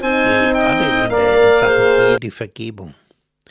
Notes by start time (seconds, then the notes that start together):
0.00 C4 D#4 C5 G#5
0.54 D#5 G5
1.07 A#3 A#4 D5 F5
1.64 G#4 C5